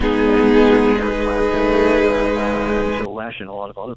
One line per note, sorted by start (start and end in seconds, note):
0.00 1.51 G#3
0.00 0.99 B3
0.00 0.99 D#4
0.00 1.01 G#4
0.99 3.02 D#4
0.99 3.02 G#4
0.99 3.04 B4
1.51 2.02 A3
2.02 3.04 G#3